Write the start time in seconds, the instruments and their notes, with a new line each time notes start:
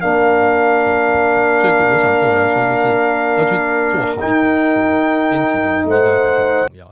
0.00 tuba A#3, trombone D4, horn A#4, trumpet F5
4.19 trombone D#4, tuba D#4, trumpet G5
5.84 tuba A3, horn C5, trumpet F#5